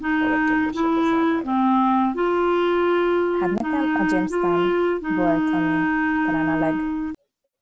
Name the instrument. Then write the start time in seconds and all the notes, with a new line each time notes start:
clarinet
0.00 D#4
0.73 E4
1.43 C4
2.14 F4
3.60 D#4
4.29 F4
5.00 D#4